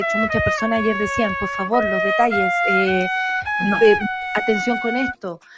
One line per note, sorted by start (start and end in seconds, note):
0.00 0.29 E5
0.29 0.57 D#5
0.57 1.71 C#5
1.72 2.29 D#5
2.30 2.86 F5
2.86 3.43 F#5
3.44 4.00 G#5
4.00 5.14 F#5